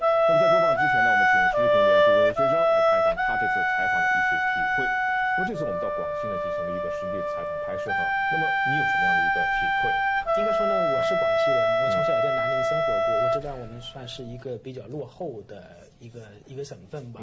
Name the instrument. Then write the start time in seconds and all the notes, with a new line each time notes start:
clarinet
0.00 E5
0.76 F#5
1.53 D5
2.35 E5
3.15 F#5
5.50 D5
7.87 G5
10.25 E5